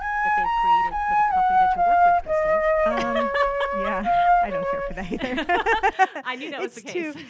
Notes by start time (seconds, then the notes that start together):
0.00 G#5
0.44 A#5
0.91 G#5
1.30 F#5
1.76 F5
2.26 D#5
2.90 C#5
4.03 F5
4.48 C#5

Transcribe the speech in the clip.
that they've created for the company that you work with, Kristen? um yeah i don't care for that either. I knew that was the It's case.